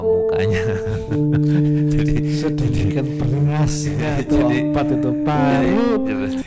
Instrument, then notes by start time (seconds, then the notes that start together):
tuba
0.00 A3
1.07 D3
4.26 D4
5.35 C4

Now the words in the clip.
mukanya. jadi sedemikian beringasnya itu Jadi- obat itu baru jadi seperti